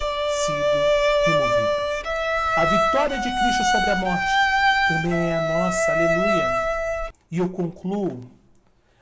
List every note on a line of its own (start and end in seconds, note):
0.00 2.03 D5
2.04 3.06 E5
3.09 4.04 F#5
4.04 5.06 G5
5.10 7.10 E5